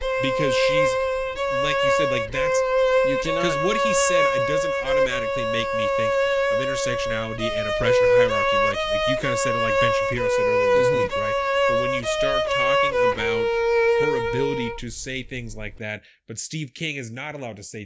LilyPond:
\new Staff \with { instrumentName = "violin" } { \time 4/4 \tempo 4 = 130 c''2. cis''4~ | cis''4 c''2 cis''4~ | cis''2~ cis''8 c''8 cis''4~ | cis''1 |
dis''4 b'4 cis''4 dis''4 | cis''2 b'2 | cis''2 dis''4 cis''4 | b'8 ais'2.~ ais'8 | }